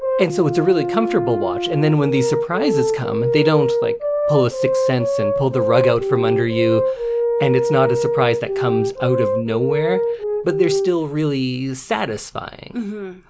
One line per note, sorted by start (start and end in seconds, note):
0.00 0.24 C5
0.24 1.98 F4
1.99 2.49 A#4
2.51 3.00 A4
3.02 4.00 A#4
4.00 4.49 D5
4.50 4.96 C5
4.96 5.46 C#5
5.50 5.96 C5
5.96 6.46 G4
6.48 6.96 C5
6.96 8.44 A#4
8.44 8.94 G4
8.95 9.45 C5
9.46 10.19 A#4
10.19 10.43 G#4
10.46 10.96 G4